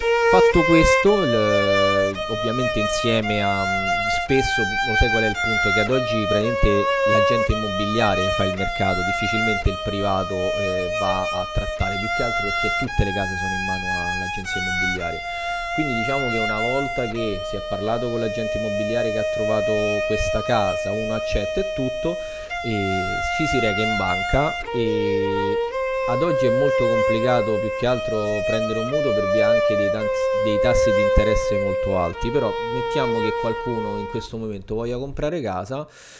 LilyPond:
\new Staff \with { instrumentName = "violin" } { \time 4/4 \tempo 4 = 56 ais'8 c''8 d''4 dis''4 f''4 | g''4 f''8 dis''8 cis''4 dis''4 | f''4 dis''2 f''4 | gis''4. fis''8 f''2 |
dis''1~ | dis''4 f''2 ais'4 | c''2 dis''4 d''4 | c''2 ais'2 | }